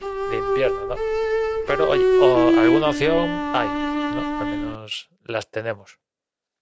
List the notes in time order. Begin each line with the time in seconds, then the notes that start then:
0.01 G4
0.96 A4
1.67 G4
1.90 F#4
2.34 E4
2.84 D4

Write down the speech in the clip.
de invierno, ¿no? Pero oye, o alguna opción hay, ¿no? Al menos las tenemos.